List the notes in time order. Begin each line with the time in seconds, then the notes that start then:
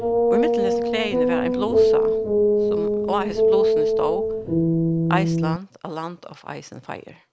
0.00 A#3
1.11 B3
1.71 A3
2.24 G#3
3.34 A3
4.47 E3